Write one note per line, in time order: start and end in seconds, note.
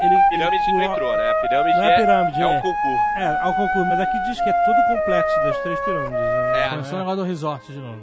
0.00 0.29 G5
0.29 0.87 G#5
0.89 1.42 D#5
1.42 2.30 F5
2.31 2.60 F#5
2.60 3.18 G#5
3.18 4.34 F#5
4.37 4.94 F5
4.94 5.50 D#5
5.50 6.08 C#5
6.10 6.68 D#5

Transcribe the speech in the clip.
ele pirâmide ele- não entrou, né? A pirâmide Não é é, pirâmide, é é. um concurso. É, ao concurso, mas aqui diz que é todo o complexo das três pirâmides. né? É, Começou o negócio do resort de novo.